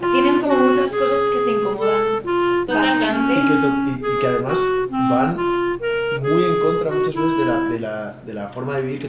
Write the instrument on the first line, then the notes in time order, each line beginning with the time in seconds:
clarinet
0.01 F4
0.45 F#4
0.89 G#4
1.78 A4
2.24 F4
2.67 D#4
3.09 C#4
3.99 G#4
4.46 F#4
4.88 C4
5.34 F4
5.79 A#4
6.20 G#4
6.87 F#4
7.13 E4